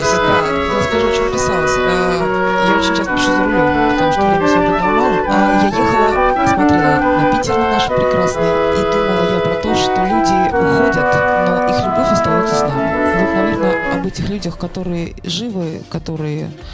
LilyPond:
<<
  \new Staff \with { instrumentName = "flute" } { \time 4/4 \tempo 4 = 137 e''2. dis''4~ | dis''4 cis''2 b'4 | fis''4 g''4 a''2 | g''4 a''4 g''4 fis''4 |
g''4 fis''4 dis''4 e''4~ | e''2 fis''4 g''4 | fis''8 e''8 d''2 e''4 | cis''8 d''8 e''2 b'8 cis''8 | }
  \new Staff \with { instrumentName = "oboe" } { \time 4/4 b'4 cis''2 b'4~ | b'4 ais'2 fis'4 | b'2 c''8 d''16 e''16 d''8 c''8 | b'4 cis''4 d''8 e''16 d''16 a'4 |
b'4 c''4 b'2~ | b'1 | fis'2. e'4~ | e'4 a'2 gis'4 | }
  \new Staff \with { instrumentName = "clarinet" } { \time 4/4 gis'2 fis'2~ | fis'2 e'4 d'4~ | d'4. g'4. fis'4 | d'4 e'8 fis'4 e'8 d'4~ |
d'4 a'4 fis'4 gis'4~ | gis'2 fis'4 e'4 | cis'4 b2. | a8 b8 cis'8 d'8 e'4. cis'8 | }
  \new Staff \with { instrumentName = "bassoon" } { \time 4/4 e'8 dis'8 cis'8 b8 ais4 b4 | b,4 fis2 b,4 | b8 a8 b8 g8 d'4 d4 | g4 a4 b8 cis'8 d'8 c'8 |
b4 a4 b4 e4~ | e2 dis'4 e'4 | ais4 b2 gis4 | a4 a,8 b,8 cis8 d8 e4 | }
>>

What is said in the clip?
есть ответ. да, я скажу, о чем писалось. Э, Я очень часто пишу за рулем, потому что времени свободного мало. А я ехала, смотрела на Питер на наш прекрасный, и думала я про то, что люди уходят, но их любовь остается с нами. Вот, наверное, об этих людях, которые живы, которые